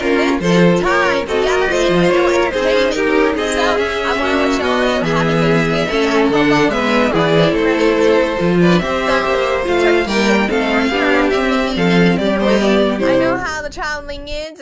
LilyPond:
<<
  \new Staff \with { instrumentName = "violin" } { \time 4/4 \tempo 4 = 143 ais'4 c''4 cis''4 dis''4~ | dis''4 cis''4 c''4 ais'4 | dis''4 e''2 dis''4 | e''2. fis''4 |
e''4 d''4 c''2~ | c''8 d''8 e''2 f''4 | g''4 f''2 e''4 | f''4 d''8 c''8 d''4 c''4 | }
  \new Staff \with { instrumentName = "violin" } { \time 4/4 f'4 a'4 ais'4 a'8 ais'8 | c''4. ais'8 gis'4 g'4 | gis'2 fis'2 | gis'2 a'2 |
b'4 gis'4 a'2~ | a'8 b'8 c''2. | ais'4 a'4 g'2 | a'4 g'2. | }
  \new Staff \with { instrumentName = "viola" } { \time 4/4 cis'4 f'2 fis'4 | f'2 dis'2~ | dis'4 cis'2 b4~ | b2 cis'4 d'4 |
b4 e'2. | f'4 g'2 f'4 | ais4 c'4 d'4 c'4~ | c'4. b16 a16 b4 e'4 | }
  \new Staff \with { instrumentName = "cello" } { \time 4/4 ais4 f4 ais8 cis'8 c'8 ais8 | a8 f8 ais4 c'8 cis'8 dis'4 | c'4 cis'4 ais4 b4 | e2 a4 d4 |
gis4 e4 a2 | f4 c'4 ais4 a4 | g4 a4 b4 c'4 | f4 g2 c4 | }
>>